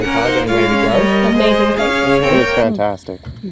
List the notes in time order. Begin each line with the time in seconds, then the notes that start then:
0.00 A#3 C#4 A#4 F#5
0.23 D#4 C5
0.47 G#3 F4 C#5 F5
0.70 C#4
0.91 G3 A#4 D#5
1.33 G#3 G#4 C5
1.76 C#4 C#5 F5
2.22 C4 A#4 G5
2.42 A#3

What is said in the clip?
of the car, getting ready to go. Amazing cake. Mhm. It's fantastic.